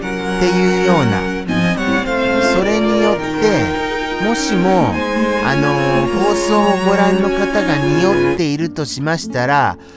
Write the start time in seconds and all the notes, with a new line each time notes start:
0.00 F#3 C#4 A#4 F#5
1.46 F3 C4 D#5 G#5
1.76 G3 C#5 F#5
2.05 A3 C5 F5
2.60 A#3 F4 A#4 D5
3.16 D#3 D#4 G5
3.77 D#4
4.35 C#4
4.91 G#3 C5 G#5
5.47 C#4 F4 C#5
5.75 C4
6.06 A#3 A#5
6.36 G#3
6.63 F#3 F#4
7.23 C#4 G#5
7.52 D#4
7.80 C#3 F4
8.07 B4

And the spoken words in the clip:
っていうようなそれによってもしもあのー、放送をご覧の方が匂っているとしましたら